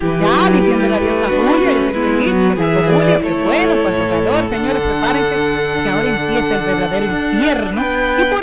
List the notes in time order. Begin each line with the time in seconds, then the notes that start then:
0.00 E3 E4 G4 B4
0.33 F#3
0.66 G3
0.98 A3
1.25 B3 D4 F#4
1.61 A3 C#4
1.93 G#3 B3 E4
2.25 F#3 F#4
2.55 E3 E4 G#4 E5
2.90 D5
3.21 A3 A4 C#5
3.86 A2
4.50 D3 D4 F#5
7.10 D4
7.72 B3 B4 G5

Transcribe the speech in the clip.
ya diciéndole adiós a Julio. Yo estoy feliz. Se largó Julio. Qué bueno, cuánto calor. Señores, prepárense que ahora empieza el verdadero infierno. Y por